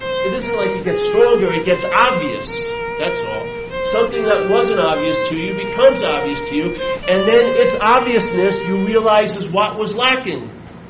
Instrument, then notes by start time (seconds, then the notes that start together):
violin
0.00 C5
0.40 A#4
0.84 G#4
1.44 A#4
1.64 C5
2.46 A#4
3.69 C5
4.11 G4
4.92 C5
5.34 A#4
6.77 C5
7.02 D5
7.40 C5
7.79 A#4